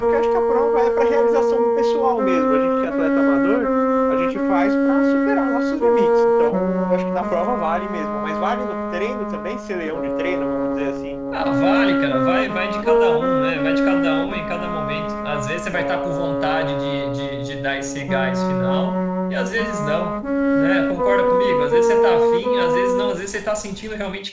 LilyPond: \new Staff \with { instrumentName = "bassoon" } { \time 4/4 \tempo 4 = 83 ais2. c'4 | cis'4 c'4 cis'2 | ais4 fis4 gis2~ | gis4.~ gis16 cis2 cis'16~ |
cis'8. c'8 gis8 ais8 c'8 cis'4 gis16~ | gis4.~ gis16 cis2~ cis16~ | cis4 fis2 gis4 | cis'4 b4 ais4 b4 | }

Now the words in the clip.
porque eu acho que a prova é para realização pessoal mesmo. A gente que é atleta amador, a gente faz para superar nossos limites. Então, eu acho que na prova vale mesmo, mas vale no treino também, ser leão de treino, vamos dizer assim. Ah, vale, cara, vai, vai de cada um, né? Vai de cada um em cada momento. Às vezes você vai estar com vontade de, de, de dar esse gás final, e às vezes não. Né? Concorda comigo? Às vezes você tá afim, às vezes não, às vezes você tá sentindo realmente